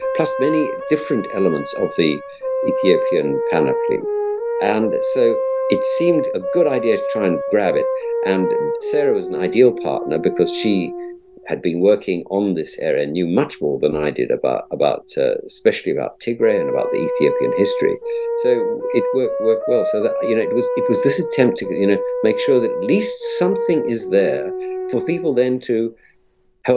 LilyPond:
\new Staff \with { instrumentName = "horn" } { \time 4/4 \tempo 4 = 75 c''4 cis''2 c''4 | ais'4 gis'8 ais'8 c''2 | cis''4. c''8 ais'4 gis'8 fis'8 | f'2 fis'2~ |
fis'1~ | fis'8 b'2 ais'4 b'8 | cis''8 dis''8 cis''8 b'4 ais'8 b'4~ | b'4 ais'4 fis'2 | }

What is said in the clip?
plus many different elements of the Ethiopian panoply. And so it seemed a good idea to try and grab it. And Sarah was an ideal partner because she had been working on this area, and knew much more than I did about about uh, especially about Tigray and about the Ethiopian history. So it worked worked well. So that you know, it was it was this attempt to you know make sure that at least something is there for people then to have